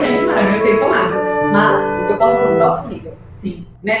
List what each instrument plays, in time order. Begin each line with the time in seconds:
0.00 tuba G#3, trombone E4, horn B4, trumpet E5
0.30 trumpet D5
0.53 tuba A3, horn A4, trumpet C#5
0.83 tuba G3
1.10 tuba F#3, trombone D4, trumpet D5
1.40 tuba D3
1.66 tuba G3, trumpet B4
1.96 tuba F#3
2.19 tuba G3, trombone B3, horn G4, trumpet E5
2.46 tuba E3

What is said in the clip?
sempre magra. Eu sempre tô magra. Mas eu posso ir para um próximo nível. Sim. Né?